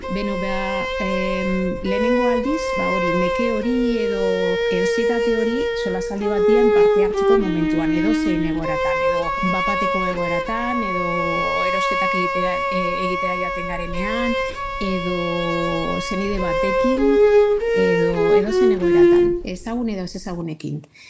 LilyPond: \new Staff \with { instrumentName = "viola" } { \time 4/4 \tempo 4 = 99 c''2. b'4 | c''2 ais'2~ | ais'2~ ais'16 gis'4. g'16~ | g'16 dis'2 c''4 cis''8.~ |
cis''8. c''8 cis''2~ cis''8.~ | cis''2. c''4 | cis''2. c''4 | gis'4 ais'4 gis'8 fis'8 f'4 | }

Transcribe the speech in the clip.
Beno, beha, em, lehenengo aldiz, ba hori, neke hori edo ensietate hori solasaldi batian parte hartzeko momentuan, edo zein egoeratan, edo bapateko egoeratan, edo erosketak egitera, e, egitera jaten garenean, edo zenide batekin, edo, edo zen egoeratan, ezagun edo ez ezagunekin